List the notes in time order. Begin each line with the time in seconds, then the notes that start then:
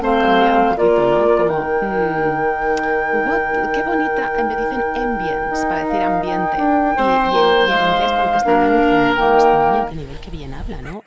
0.00 A3 C4 C5 F5
0.76 A#3 F4 A#4 D5
1.48 D#3 D#4 G5
5.49 D#4
5.87 F5
6.25 G5
6.57 D4
6.96 C4 C5
7.32 A#3
7.66 G#3 F5
8.44 A#3 D4 A#4
9.15 D#3 A#3 G5